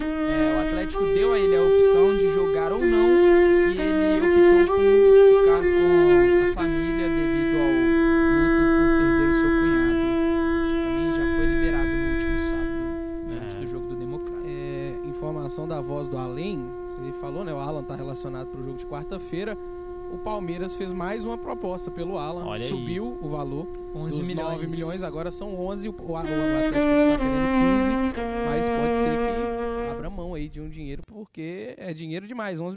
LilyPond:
\new Staff \with { instrumentName = "viola" } { \time 4/4 \tempo 4 = 64 dis'4 g'2 f'4 | dis'8 f'8 g'4 f'4 e'4~ | e'1~ | e'2~ e'16 f'4.~ f'16~ |
f'1~ | f'1~ | f'1 | dis'8 d'8 c'4 ais2 | }